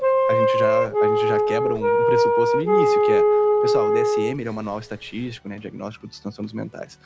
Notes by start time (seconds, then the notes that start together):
0.00 C5
0.90 G#4
1.79 A#4
2.63 G#4